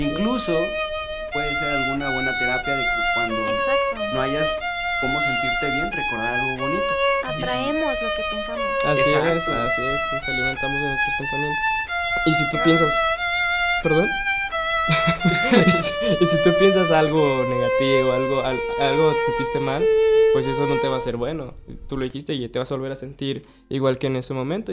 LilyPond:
\new Staff \with { instrumentName = "violin" } { \time 4/4 \tempo 4 = 91 dis''2 f''4 fis''4 | f''4 cis''4 dis''4 f''4~ | f''4 gis''4 cis''4 dis''4~ | dis''4 cis''4 e''4. fis''8 |
gis''4 a''4 f''4 e''4 | f''4 g''4 e''4 f''8 e''8 | d''2 c''2 | ais'2 a'4 ais'4 | }